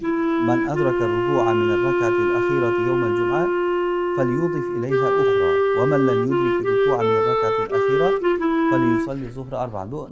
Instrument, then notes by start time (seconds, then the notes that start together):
clarinet
0.00 E4
0.73 F4
4.88 G4
6.28 F4
6.63 G4
6.97 A4
7.69 G4
8.20 F4
8.38 E4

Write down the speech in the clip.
man adraka rukua min rakati al-akhirati yawm al-jum'a falyudif ilayha ukhra. Va man lam yudrik rukua min rakati al-akhira falyusalli zuhra arba'an. Bu